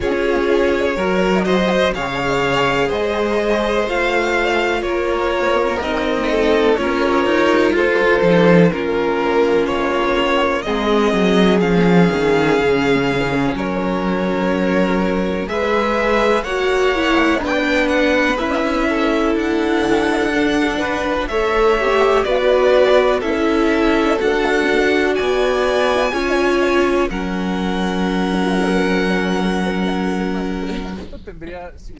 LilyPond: <<
  \new Staff \with { instrumentName = "violin" } { \time 4/4 \tempo 4 = 62 cis''4. dis''8 f''4 dis''4 | f''4 cis''4 dis''4 cis''4 | c''4 ais'4 cis''4 dis''4 | f''2 cis''2 |
e''4 fis''4 g''8 fis''8 e''4 | fis''2 e''4 d''4 | e''4 fis''4 gis''2 | fis''1 | }
  \new Staff \with { instrumentName = "violin" } { \time 4/4 gis'4 ais'8 c''8 cis''4 c''4~ | c''4 ais'4. a'8 ais'4 | a'4 f'2 gis'4~ | gis'2 ais'2 |
b'4 cis''4 b'4. a'8~ | a'4. b'8 cis''4 b'4 | a'2 d''4 cis''4 | ais'1 | }
  \new Staff \with { instrumentName = "viola" } { \time 4/4 f'4 fis'4 gis'2 | f'2 dis'4 f'4~ | f'8 dis'8 cis'2 c'4 | cis'1 |
gis'4 fis'8 e'8 d'4 e'4~ | e'4 d'4 a'8 g'8 fis'4 | e'4 fis'2 f'4 | cis'1 | }
  \new Staff \with { instrumentName = "cello" } { \time 4/4 cis'4 fis4 cis4 gis4 | a4 ais4 c'4 cis'8 dis'8 | f'8 f8 ais2 gis8 fis8 | f8 dis8 cis4 fis2 |
gis4 ais4 b4 cis'4 | d'2 a4 b4 | cis'4 d'4 b4 cis'4 | fis1 | }
>>